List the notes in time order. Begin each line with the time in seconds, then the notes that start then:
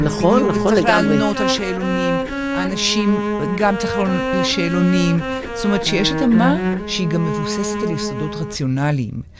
0.01 G#3
0.90 C#4
1.34 C4
1.58 A#3
1.80 C4
2.28 C#4
2.69 G#3
3.61 A#3
4.06 C4
4.51 C#4
5.19 C4
5.45 A#3
5.85 D#3
6.33 F3
6.54 F#3
6.77 G#3